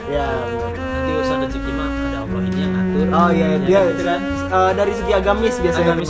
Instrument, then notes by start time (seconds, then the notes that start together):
cello
0.00 A#3
0.76 C4
1.50 C#4
2.25 F#3
3.75 C#4
4.50 A#3
5.23 B3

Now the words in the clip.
Iya benar. Nanti urusan rezeki mah ada Allah ini yang ngatur. Oh iya Ya dia kan, gitu kan? eh, dari segi agamis biasanya agamis